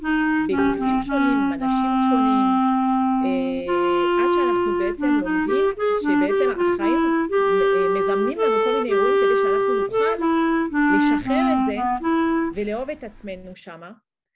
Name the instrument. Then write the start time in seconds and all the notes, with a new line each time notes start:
clarinet
0.00 D#4
0.49 C#4
0.77 C4
1.05 C#4
1.57 C4
3.65 F4
4.97 D4
5.22 D#4
5.46 G4
5.76 G#4
6.01 D4
6.27 G4
6.55 F4
6.77 E4
7.29 G4
8.35 A4
8.88 G4
9.90 A4
10.17 E4
10.69 D4
11.22 C4
11.73 B3
12.00 E4